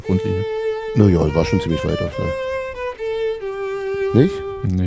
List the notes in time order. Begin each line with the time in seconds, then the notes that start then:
0.04 A4
1.26 A#4
1.69 C5
1.88 D5
2.12 C5
2.74 B4
2.98 A4
3.40 G4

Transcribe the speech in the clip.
Grundlinie. Naja, war schon ziemlich weit auf da. Nicht? Nee,